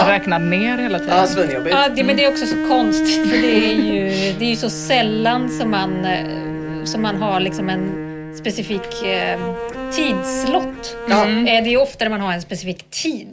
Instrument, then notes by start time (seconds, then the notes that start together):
cello
0.00 D4
1.98 D#4
3.97 D#3
8.73 A#3
9.73 C4
10.75 A#3